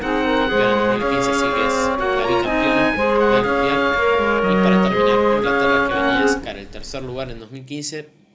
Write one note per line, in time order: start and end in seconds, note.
0.00 0.51 C4
0.00 0.46 D#4
0.00 0.25 G#4
0.00 0.99 F#5
0.25 0.49 A#4
0.46 1.01 G#3
0.46 1.94 G#4
0.46 0.98 C5
0.98 1.51 C#4
0.98 2.44 C#5
0.98 1.97 F5
1.51 1.99 C4
1.98 2.43 A#3
1.98 2.22 F#4
1.98 2.23 F#5
2.23 2.46 F4
2.23 2.45 A#5
2.43 2.93 C4
2.43 2.95 D#4
2.43 2.93 D#5
2.43 3.19 G#5
2.95 3.44 G#3
2.95 3.95 G#4
2.95 3.44 C5
3.19 3.43 F#5
3.43 3.93 C#4
3.43 4.92 C#5
3.43 4.41 F5
3.94 4.18 A#3
3.94 4.89 A#4
4.18 4.42 G#3
4.42 4.91 F#3
4.42 5.41 D#5
4.89 5.42 G#3
4.89 5.88 G#4
4.89 5.41 C5
5.42 5.91 C#4
5.42 6.15 C#5
5.42 5.89 F5
5.89 6.13 A#3
5.89 6.41 C#4
5.89 6.39 F#5
6.13 6.38 C4
6.13 6.40 G#4